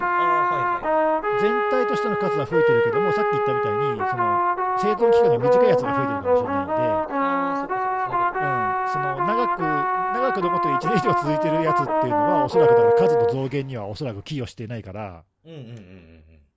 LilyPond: \new Staff \with { instrumentName = "trombone" } { \time 4/4 \tempo 4 = 144 f'2 dis'4 gis'4~ | gis'2 ais'4 gis'4~ | gis'4. fis'8 f'4 fis'4 | ais4 b4 cis'4 b8 cis'8 |
dis'4 cis'4. fis'4 f'8 | fis'2 f'4 fis'4~ | fis'4 f'4 fis'8 f'8 dis'4 | f'8 dis'8 d'4 ais2 | }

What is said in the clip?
ああ、はいはいはい。全体としての数は増えてるけども、さっき言ったみたいに、その生存期間が短いやつが増えてるかもしれないんで、ああ、そうかそうか、そういうことか。うん、その長く、長く残って1年以上続いてるやつっていうのは、おそらくだから数の増減にはおそらく寄与していないから、うんうんうんうんうん。